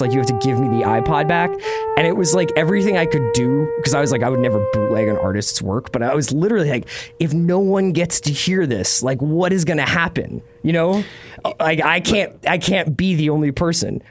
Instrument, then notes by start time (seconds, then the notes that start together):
horn
0.03 G4
1.62 A4
2.15 A#4
4.30 C5
5.36 A#4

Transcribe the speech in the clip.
Like, you have to give me the iPod back." And it was like everything I could do because I was like, I would never bootleg an artist's work, but I was literally like, if no one gets to hear this, like, what is going to happen? You know, like I can't, I can't be the only person.